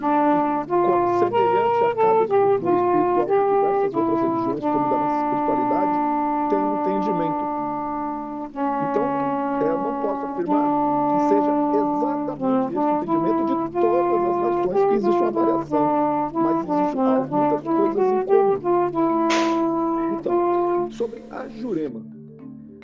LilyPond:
\new Staff \with { instrumentName = "saxophone" } { \time 4/4 \tempo 4 = 92 d'4 f'4 ais'4 a'8 g'8 | f'4 g'4 e'4 d'4~ | d'1~ | d'4 cis'2. |
d'2. c'8 d'8 | e'4 f'4. g'8 f'8 e'8 | d'4 e'8 d'8 c'8 d'8 e'8 fis'8 | g'8 f'8 e'2 f'4 | }